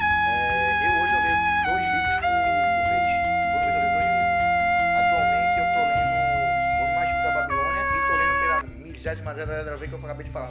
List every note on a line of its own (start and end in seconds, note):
0.00 1.64 G#5
1.64 2.19 F#5
2.21 7.49 F5
7.49 8.60 C#5